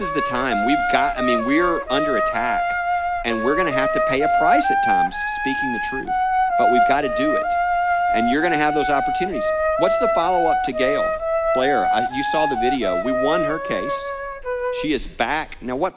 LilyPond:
\new Staff \with { instrumentName = "flute" } { \time 4/4 \tempo 4 = 129 cis''4 f''4. dis''8 cis''4 | dis''4 f''2 cis''4 | dis''4 f''4 g''4 gis''4~ | gis''4 fis''4 f''4 dis''4 |
f''2 fis''2 | dis''4 e''4 fis''4 dis''4 | e''4 fis''4 gis''4 fis''8 e''8 | dis''4 cis''2 b'4 | }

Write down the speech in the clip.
is the time we've got, I mean, we're under attack and we're going to have to pay a price at times speaking the truth, but we've got to do it. And you're going to have those opportunities. What's the follow up to Gail? Blair, I, you saw the video. We won her case. She is back. Now, what